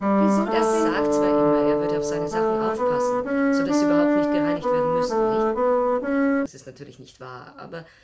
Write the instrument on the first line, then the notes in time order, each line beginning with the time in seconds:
bassoon
0.01 G3
0.46 A3
0.93 D3
2.30 A3
2.77 B3
3.24 C#4
3.67 D4
4.62 B3
5.08 A3
5.54 B3
6.01 C#4